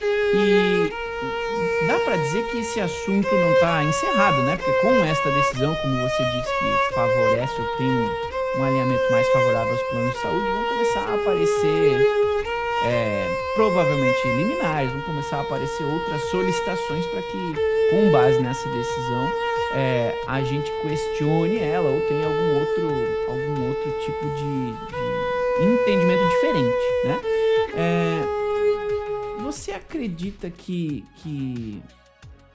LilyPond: \new Staff \with { instrumentName = "violin" } { \time 4/4 \tempo 4 = 65 gis'4 ais'2~ ais'8 c''8 | cis''4 c''8 cis''8 dis''4 cis''8 c''8 | ais'4 c''2 ais'4 | gis'4. ais'8 c''2 |
ais'2. a'4 | ais'2 a'2~ | a'2. b'4~ | b'4. a'8 gis'2 | }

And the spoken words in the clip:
E dá para dizer que esse assunto não está encerrado, né? Porque com esta decisão, como você disse, que favorece ou tem um, um alinhamento mais favorável aos planos de saúde, vão começar a aparecer é, provavelmente liminares, vão começar a aparecer outras solicitações para que, com base nessa decisão, é, a gente questione ela ou tenha algum outro, algum outro tipo de, de entendimento diferente, né? É, você acredita que, que